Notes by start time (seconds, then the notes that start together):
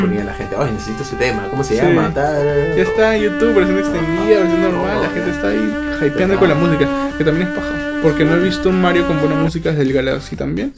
0.00 G4
2.39 A4
3.17 D4
3.94 E4
4.70 D4
6.31 C#4
7.10 D4
8.69 C#4